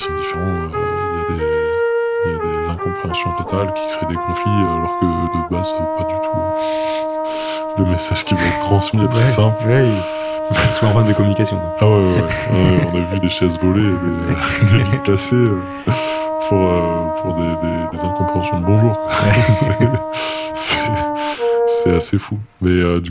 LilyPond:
\new Staff \with { instrumentName = "trombone" } { \time 4/4 \tempo 4 = 87 g'4 gis'4 ais'4. gis'8 | g'8 f'8 dis'4 f'2 | dis'1 | d'4 dis'2.~ |
dis'1 | cis'2. dis'4~ | dis'2 d'4 dis'4~ | dis'2 d'4 ais4 | }